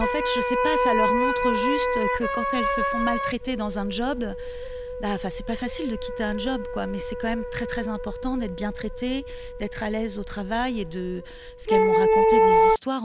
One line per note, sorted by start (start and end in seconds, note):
0.00 2.20 B4
2.21 3.32 C#5
3.32 11.66 B4
11.67 12.76 A4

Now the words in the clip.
en fait je sais pas ça leur montre juste que quand elles se font maltraiter dans un job bah, enfin, c'est pas facile de quitter un job, quoi, mais c'est quand même très très important d'être bien traité, d'être à l'aise au travail et de ce qu'elles m'ont raconté des histoires